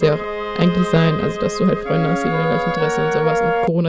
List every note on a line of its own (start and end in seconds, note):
0.00 1.84 G#3
0.00 2.75 G#4
0.00 1.84 C5
0.00 1.84 D#5
1.84 2.30 C#4
1.84 3.67 C#5
1.84 2.76 F5
2.31 2.77 B3
2.77 3.67 A#3
2.77 3.67 A#4
2.77 3.23 F#5
3.23 3.67 F5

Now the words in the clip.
ja auch eigentlich sein, also dass du halt Freunde hast, die deine gleichen Interessen und sowas. Und Corona